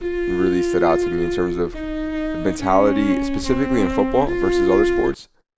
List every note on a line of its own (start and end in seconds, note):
0.01 1.72 F4
1.73 2.59 D#4
2.59 3.43 C#4
3.43 4.27 C4
4.27 5.12 F4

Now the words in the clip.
really stood out to me in terms of the mentality, specifically in football versus other sports.